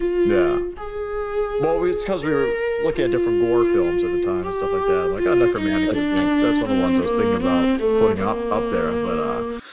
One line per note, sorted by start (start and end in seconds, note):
0.00 0.74 F4
0.76 2.22 G#4
2.22 2.95 A#4
2.95 4.43 F4
4.43 5.17 G4
5.18 5.55 F4
5.56 5.93 D#4
5.94 6.65 D4
6.65 7.02 C4
7.03 7.40 A#3
7.40 7.77 C4
7.79 8.16 A3
8.17 9.60 A#3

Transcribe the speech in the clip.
yeah. Well, it's because we were looking at different gore films at the time and stuff like that. I'm like, oh, Nekromantik That's is right. that's one of the ones I was thinking about putting up up there, but uh,